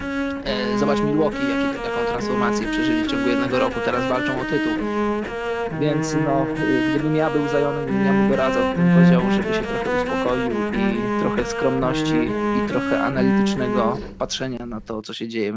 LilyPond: \new Staff \with { instrumentName = "cello" } { \time 4/4 \tempo 4 = 137 cis'4 gis2 cis'4 | ais4 gis4 dis'4 cis'4 | c'8 ais8 c'8 d'8 dis'4 gis4 | ais4 dis2 dis'4 |
ais2 g4 c'4 | f4 g8 a8 ais8 b8 c'8 ais8 | gis8 g8 gis4 ais4 dis4 | gis4 cis'4 g4 gis4 | }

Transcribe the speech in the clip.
E, zobacz Milwaukee, jaki, jaką transformację przeżyli w ciągu jednego roku. Teraz walczą o tytuł. Więc no, y, gdybym ja był Zajonem, gdybym ja mu doradzał, bym powiedział, żeby się trochę uspokoił i trochę skromności i trochę analitycznego patrzenia na to, co się dzieje w